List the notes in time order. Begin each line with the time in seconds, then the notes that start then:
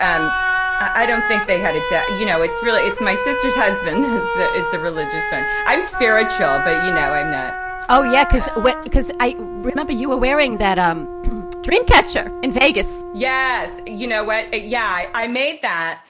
0.00 F#4
0.99 G#4
1.47 B4
2.45 A#4
2.96 B4
3.91 A#4
4.94 G#4
5.91 F#4
7.88 F4
8.38 D#4
8.85 F4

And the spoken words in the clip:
Um, I I don't think they had a. De- you know, it's really it's my sister's husband is the, is the religious one. I'm spiritual, but you know, I'm not. Oh yeah, because because I remember you were wearing that um Dreamcatcher in Vegas. Yes, you know what? Uh, Yeah, I, I made that.